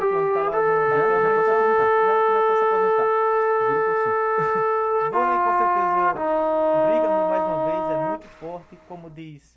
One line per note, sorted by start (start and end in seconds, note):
0.00 0.51 G4
0.52 5.12 A4
5.12 6.15 F4
6.15 8.20 D#4